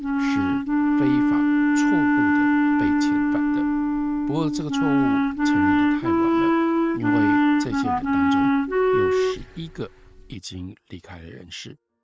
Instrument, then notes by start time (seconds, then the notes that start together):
clarinet
0.00 C#4
0.64 D4
4.67 C#4
5.35 D4
6.01 E4
6.99 D4
7.67 C#4
7.83 B3
8.01 C#4
8.68 F#4